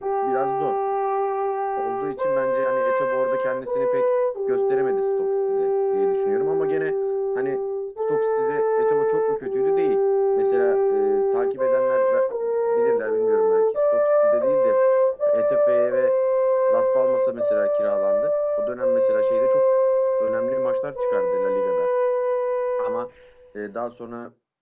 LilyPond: \new Staff \with { instrumentName = "horn" } { \time 4/4 \tempo 4 = 83 g'2. c''4~ | c''4 b'4 g'2~ | g'2. a'4~ | a'4 g'2. |
c''4 ais'4 a'4 d''4 | c''4 d''4 c''2 | d''2 c''2~ | c''4 b'2. | }